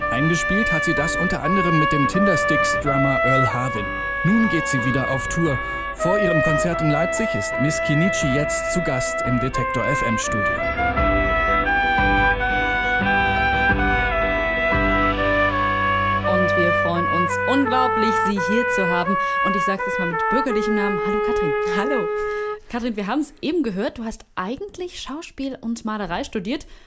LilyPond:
\new Staff \with { instrumentName = "trumpet" } { \time 4/4 \tempo 4 = 85 d''2 cis''4 d''4 | e''4 cis''2.~ | cis''8 dis''4 e''2~ e''8~ | e''4. c''4 d''8 e''16 f''16 e''8~ |
e''8 g''4 fis''4 g''4 fis''8 | e''4. d''8 cis''4 d''4 | cis''8 b'8 a'4 b'4 cis''4 | b'8 a'8 gis'2. | }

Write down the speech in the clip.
Eingespielt hat sie das unter anderem mit dem Tindersticks-Drummer Earl Harvin. Nun geht sie wieder auf Tour. Vor ihrem Konzert in Leipzig ist Miss Kinichi jetzt zu Gast im Detektor FM Studio. Und wir freuen uns unglaublich, Sie hier zu haben. Und ich sage es jetzt mal mit bürgerlichem Namen. Hallo Katrin. Hallo. Katrin, wir haben es eben gehört, du hast eigentlich Schauspiel und Malerei studiert